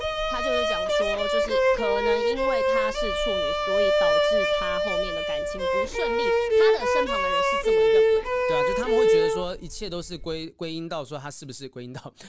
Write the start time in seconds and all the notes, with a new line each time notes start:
0.00 D#5
0.88 D5
1.01 D#5
1.18 D5
1.49 C5
1.77 A#4
2.36 C5
2.94 D5
5.58 C5
5.93 A#4
6.49 A4
6.79 B4
7.06 C#5
7.63 A4
8.24 B4
8.85 A4